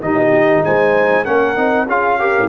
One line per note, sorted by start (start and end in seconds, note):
0.00 0.62 D#3
0.00 1.25 D#4
0.00 0.64 G4
0.00 0.64 D#5
0.63 1.26 G#3
0.63 1.24 C5
0.63 1.24 G#5
1.24 1.57 A#3
1.24 1.55 C#4
1.24 1.86 A#4
1.24 1.87 F#5
1.55 1.86 C4
1.55 1.86 D#4
1.86 2.47 C#4
1.86 2.19 F4
1.86 2.18 G#4
1.86 2.47 F5
2.19 2.47 G4
2.19 2.47 A#4